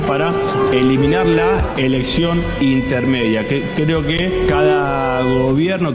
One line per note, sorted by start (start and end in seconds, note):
0.00 0.95 G4
0.95 1.60 A4
1.61 4.22 B4
4.25 4.85 F#4
4.85 5.50 B4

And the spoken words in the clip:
para eliminar la elección intermedia. Que creo que cada gobierno,